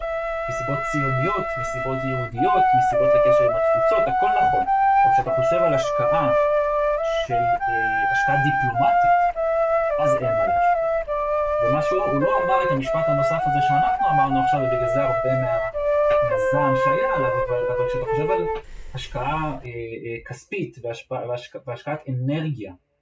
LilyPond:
\new Staff \with { instrumentName = "flute" } { \time 4/4 \tempo 4 = 103 e''1 | fis''4 d''4 e''4 fis''4 | g''4 e''4 d''2 | e''8 f''8 g''2 f''4 |
e''4 d''8 e''8 f''8 e''8 d''4~ | d''4 c''4 e''4 fis''4 | g''8 fis''8 e''2 d''4 | c''2 b'4 a'4 | }